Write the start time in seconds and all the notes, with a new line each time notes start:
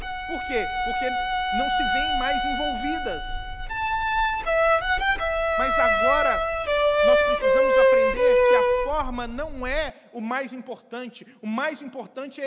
0.00 F#5
3.69 A5
4.45 E5
4.81 F#5
4.99 G5
5.19 E5
6.66 D5
7.41 C5
8.16 B4